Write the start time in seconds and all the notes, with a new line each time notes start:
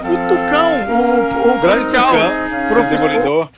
0.00 F3 C4 A4 F5
0.86 A#3 C#4 A#4
1.66 C4 D#4 D#5
2.06 G#4
2.50 C#4 F5
2.91 C4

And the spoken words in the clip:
O Tucão, o, o Grande policial, Tucão. professor. Demolidor.